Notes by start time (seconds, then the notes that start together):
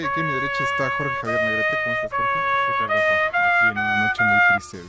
0.02 C#5
1.25 D#5
2.11 C#5
2.88 D#5
3.32 F5
3.75 F#5
4.17 F5